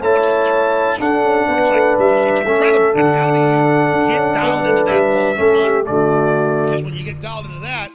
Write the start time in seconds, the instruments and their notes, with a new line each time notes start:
0.00 tuba A3, trombone E4, horn C#5, trumpet A5
0.98 trombone D4, tuba D4, horn A4, trumpet F#5
1.22 tuba C#4
1.47 tuba B3, horn B4
1.72 tuba A3
1.98 tuba G3, trumpet E5
2.44 tuba A3, trombone C#4, horn A4
2.93 tuba D3, trombone D4, trumpet F#5
3.92 tuba D4
4.13 tuba C#4
4.41 tuba B3, horn B4
4.64 tuba A3
4.87 tuba G3, trumpet E5
5.35 tuba A3, trombone C#4, horn A4
5.63 horn G4
5.83 tuba D3, trombone A3, horn F#4, trumpet D5